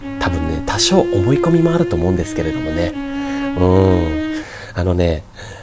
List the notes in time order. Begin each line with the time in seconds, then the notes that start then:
0.01 C#4
0.74 F4
2.21 D#4
2.93 C#4
3.69 D#4